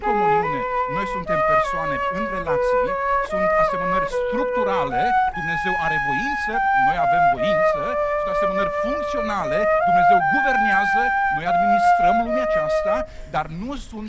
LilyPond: \new Staff \with { instrumentName = "flute" } { \time 4/4 \tempo 4 = 147 gis'4 b'2 dis''4 | cis''2 b'4 cis''4 | dis''4 cis''4 b'2 | fis''4 gis''2. |
g''4 f''4 dis''4 d''4~ | d''2. dis''4 | f''4 g''2. | f''2 dis''2 | }